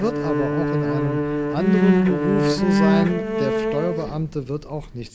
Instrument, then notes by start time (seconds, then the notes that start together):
cello
0.00 D3
1.57 F#3
2.08 D3
2.57 G3
3.08 A3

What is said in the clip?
wird aber auch in einem anderen Beruf so sein. Der Steuerbeamte wird auch nicht